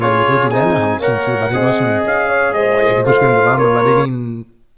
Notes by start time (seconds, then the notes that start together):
0.00 C#4 F4 G#4 C#5
0.50 C4 D#4 G#5
0.99 A#3 A#4 C#5 F#5
1.53 C4 G#4 D#5
2.04 C#4 F5
2.28 C#5
2.52 G#3 C5 D#5
3.04 A3 F4 F5
3.55 A#3 A#4 C#5